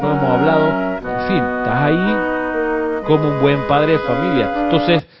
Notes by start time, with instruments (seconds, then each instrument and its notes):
0.00 bassoon F#3, clarinet C#4, oboe A#4, flute F#5
0.50 flute E5
1.00 bassoon B2, clarinet B3, oboe F#4, flute D#5
2.00 bassoon B3, clarinet D#4
2.52 bassoon A#3
3.01 bassoon G#3, clarinet G#4, oboe B4
4.02 bassoon C#4, flute F5
4.52 bassoon D4